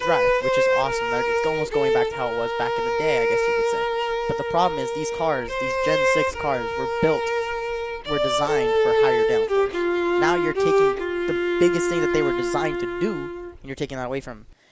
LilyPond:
\new Staff \with { instrumentName = "violin" } { \time 4/4 \tempo 4 = 142 b'4 c''4 ais'2 | a'4 ais'2.~ | ais'1~ | ais'4 c''2 ais'4~ |
ais'2. d''4 | a'2~ a'8 g'8 f'4~ | f'4 g'4 f'2~ | f'1 | }